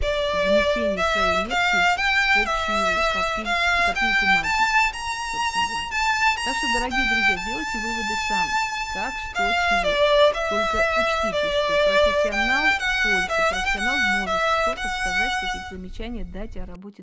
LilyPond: \new Staff \with { instrumentName = "violin" } { \time 4/4 \tempo 4 = 122 d''2 e''4 f''4 | g''4 e''2 f''4 | g''4 a''4 ais''2 | a''4 ais''4 g''4 a''4~ |
a''2. f''4 | d''4 e''2 d''4~ | d''4 g''4 fis''4 e''8 fis''16 g''16 | fis''4 e''4 fis''2 | }